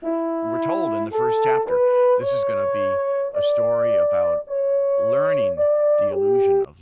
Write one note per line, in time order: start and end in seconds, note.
0.02 1.11 E4
1.11 1.66 A4
1.67 2.20 B4
2.20 3.31 C#5
3.33 4.44 D5
4.47 5.56 C#5
5.56 6.12 D5
6.12 6.65 G4